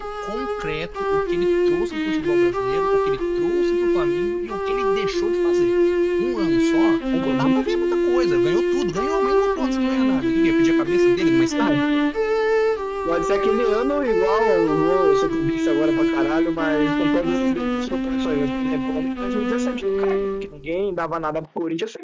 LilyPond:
\new Staff \with { instrumentName = "viola" } { \time 4/4 \tempo 4 = 94 gis'4. g'8 f'4 dis'8 f'8 | g'4 f'2 g'4 | f'2 e'4 c'4 | f'2 g'4 c'4 |
e'4 f'8 e'8 d'4 a'4 | g'2 a'4 g'4 | e'2 d'4 c'8 b8 | c'2 b4 g4 | }